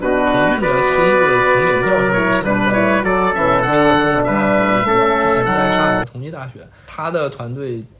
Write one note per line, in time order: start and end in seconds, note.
0.00 0.59 B2
0.00 0.59 D4
0.00 0.61 F#4
0.00 0.61 B4
0.59 1.80 B3
0.59 2.11 F#4
0.59 1.82 B4
0.59 2.12 D5
1.82 2.44 F#3
1.82 2.43 A#4
2.12 2.44 E4
2.12 2.42 C#5
2.44 3.04 G3
2.44 2.71 D4
2.44 2.72 B4
2.44 3.04 B4
2.71 3.01 E4
2.71 3.03 C#5
3.01 3.34 F#3
3.01 3.32 F#4
3.01 4.25 A4
3.01 3.34 D5
3.33 3.64 E3
3.33 3.63 C#4
3.33 3.62 E5
3.62 4.25 D3
3.62 4.84 D4
3.62 4.22 F#5
4.24 4.84 G3
4.24 4.87 B4
4.24 5.45 E5
4.84 5.45 A3
4.84 5.44 C#4
4.84 6.04 A4
5.44 6.04 F#3
5.44 6.04 D#4
5.44 6.04 F#5